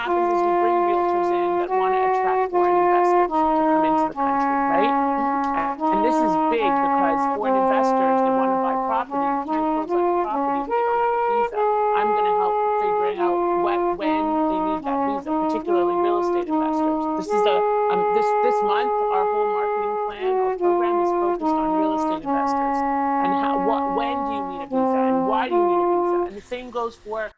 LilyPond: \new Staff \with { instrumentName = "saxophone" } { \time 4/4 \tempo 4 = 73 f'2 fis'4 f'4 | dis'4 cis'2 dis'4 | cis'4 c'2 cis'8 dis'8 | f'8 cis'8 ais'4 gis'2 |
f'4 dis'4 cis'8 dis'8 f'4 | dis'4 gis'2.~ | gis'8 fis'8 f'4 dis'4 cis'4~ | cis'2 c'4 f'4 | }